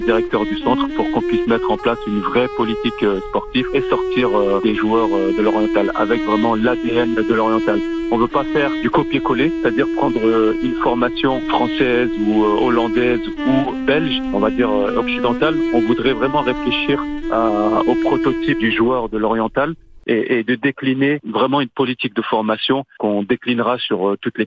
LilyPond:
\new Staff \with { instrumentName = "viola" } { \time 4/4 \tempo 4 = 101 f'8 dis'8 cis'8 dis'8 f'8 fis'8 gis'4~ | gis'2 fis'2 | e'2 dis'4 e'4~ | e'2 dis'4 e'4~ |
e'2. dis'4 | e'2~ e'8 d'8 c'4~ | c'4 b4 e'4 d'4~ | d'4 e'2. | }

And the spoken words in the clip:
directeur du centre pour qu'on puisse mettre en place une vraie politique euh, sportive et sortir des joueurs de l'oriental avec vraiment l'ADN de l'oriental. On ne veut pas faire du copier-coller, c'est-à-dire prendre euh, une formation française ou euh, hollandaise ou belge, on va dire euh, occidentale. On voudrait vraiment réfléchir au prototype du joueur de l'oriental et, et, de décliner vraiment une politique de formation qu'on déclinera sur euh, toutes les